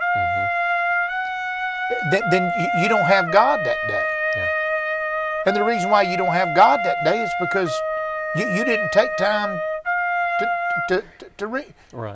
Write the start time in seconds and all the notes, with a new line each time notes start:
0.00 F5
1.08 F#5
2.19 F5
3.27 D#5
5.46 F5
7.64 D#5
9.85 F5